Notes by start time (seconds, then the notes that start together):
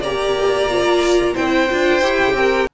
0.00 A#3 G4 D5 A#5
0.69 F4
1.33 C4 E4 C5 G5
1.70 D4 F4
2.01 E4 G4
2.33 C4 A#4